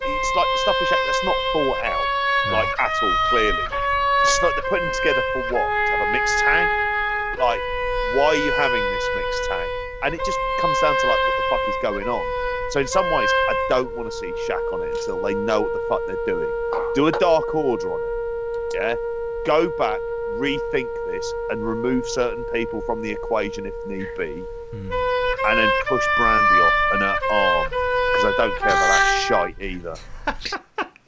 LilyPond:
\new Staff \with { instrumentName = "oboe" } { \time 4/4 \tempo 4 = 65 c''2 cis''4 dis''4 | cis''4 c''4 gis'2 | b'2. c''4~ | c''4 b'4 c''4 ais'4~ |
ais'1~ | ais'1~ | ais'2. b'8 c''8 | d''4. c''8 b'4 g'4 | }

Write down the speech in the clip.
It's like the stuff with Shaq that's not thought out, no. like at all. Clearly, it's like they're putting them together for what? To have a mixed tag? Like, why are you having this mixed tag? And it just comes down to like, what the fuck is going on? So in some ways, I don't want to see Shaq on it until they know what the fuck they're doing. Do a dark order on it. Yeah. Go back, rethink this, and remove certain people from the equation if need be, hmm. and then push Brandi off and her arm because I don't care about that shite either.